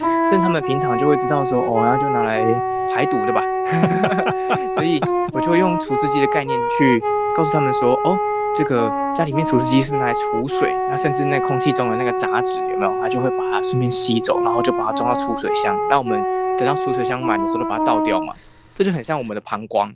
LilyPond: \new Staff \with { instrumentName = "saxophone" } { \time 4/4 \tempo 4 = 105 e'4 fis'2 gis'4 | fis'1~ | fis'8. f'8 dis'4 gis'4 ais'8.~ | ais'16 gis'2. cis'8.~ |
cis'16 dis'4 gis'4 fis'4.~ fis'16~ | fis'1~ | fis'4 f'4 cis'4 gis'4 | fis'2 e'4 dis'4 | }